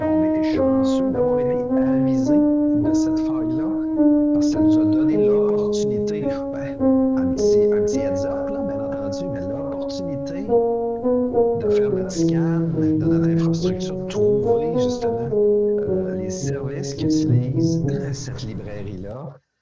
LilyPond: \new Staff \with { instrumentName = "tuba" } { \time 4/4 \tempo 4 = 106 dis'4 c'4 b4 c'4 | d'4 dis'2 d'4 | dis'4 gis2 cis'4 | c'4 gis4 cis'2~ |
cis'2~ cis'8 ais4 b8 | ais8 gis8 fis8 e4 dis8 e4 | fis4 gis8 ais8 b8 ais8 gis4 | fis4 cis4 dis8 b,8 e8 cis8 | }